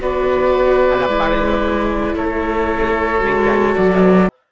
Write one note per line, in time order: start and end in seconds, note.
0.00 1.08 B3
0.00 1.07 F#4
0.00 2.15 B4
0.00 2.15 D5
1.08 2.14 G#3
1.08 3.18 E4
2.14 3.21 A3
2.14 4.29 A4
2.14 3.75 C#5
3.18 3.75 G#3
3.18 4.25 F#4
3.75 4.29 F#3
3.75 4.29 D5